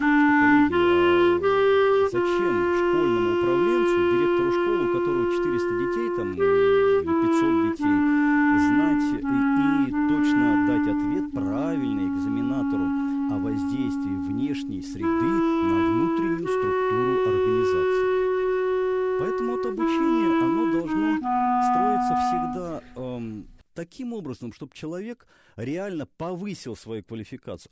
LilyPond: \new Staff \with { instrumentName = "clarinet" } { \time 4/4 \tempo 4 = 85 d'4 f'4 g'4 f'4~ | f'1~ | f'4 g'4 e'4 d'4~ | d'4 cis'4 d'2 |
cis'1~ | cis'4~ cis'16 e'2 fis'8.~ | fis'1 | e'4. dis'8 b2 | }